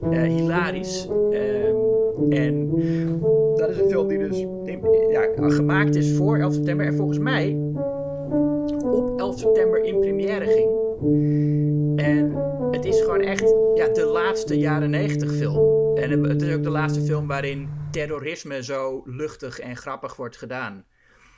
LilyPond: \new Staff \with { instrumentName = "tuba" } { \time 4/4 \tempo 4 = 112 e4 fis4 gis4 a4 | d4 e4 a4 g4 | fis4 a4 d2~ | d2~ d8 cis'4 d'8~ |
d'8 b4 a4 g4 a8~ | a8 d2 d'8 cis'8 b8 | a8 g8 a2 d4~ | d4 a4 d2 | }